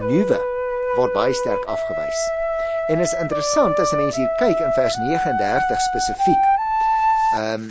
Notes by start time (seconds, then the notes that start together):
0.00 B4
1.66 E5
3.29 D5
4.12 E5
4.93 F#5
6.18 G5
6.56 A5